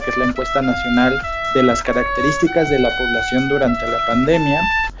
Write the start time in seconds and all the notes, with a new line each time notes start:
0.00 D5
0.35 E5
0.61 F5
1.22 E5
1.85 C#5
2.46 F#5
3.66 E5
4.32 A5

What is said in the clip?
que es la encuesta nacional de las características de la población durante la pandemia